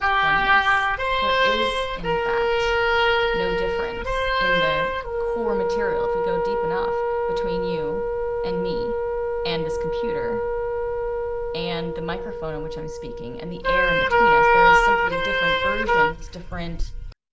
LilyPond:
\new Staff \with { instrumentName = "oboe" } { \time 4/4 \tempo 4 = 119 g'2 c''2 | ais'1 | c''2 ais'2~ | ais'1~ |
ais'1~ | ais'1~ | ais'2. c''4 | ais'2 c''4. ais'8 | }